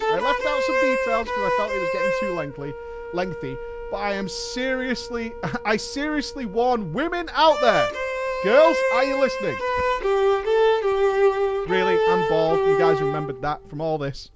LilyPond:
\new Staff \with { instrumentName = "violin" } { \time 4/4 \tempo 4 = 144 a'8 b'8 c''2 b'4 | c''2 ais'2~ | ais'1~ | ais'1~ |
ais'2 d''4 c''4~ | c''2. b'4 | g'4 a'4 g'2 | a'2 g'2 | }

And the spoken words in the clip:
I left out some details because I felt it was getting too lengthy, lengthy, but I am seriously, I seriously warn women out there. Girls, are you listening? Really? I'm bald. You guys remembered that from all this.